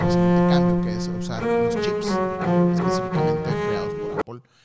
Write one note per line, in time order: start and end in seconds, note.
0.00 1.39 F3
1.40 1.75 A#3
1.75 2.08 G#3
2.08 2.43 F#3
2.45 2.80 F3
2.82 3.14 F#3
3.14 3.48 D#3
3.48 4.18 G#3